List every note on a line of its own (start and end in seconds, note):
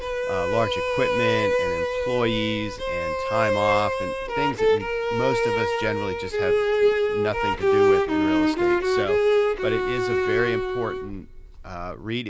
0.00 2.77 B4
2.78 4.28 C5
4.28 4.53 A#4
4.57 4.80 A4
4.80 6.30 A#4
6.30 7.31 G#4
7.32 7.57 A#4
7.60 8.08 G4
8.08 8.57 D#4
8.57 8.81 F4
8.81 9.06 F#4
9.06 9.56 G#4
9.58 11.09 F#4